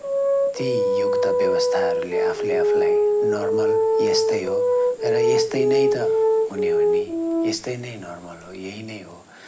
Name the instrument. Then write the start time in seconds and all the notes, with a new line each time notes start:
horn
0.00 C#5
0.55 B4
2.09 A4
2.34 G#4
3.38 A4
4.43 B4
4.98 A4
5.49 G#4
5.98 A4
6.53 G#4
7.07 E4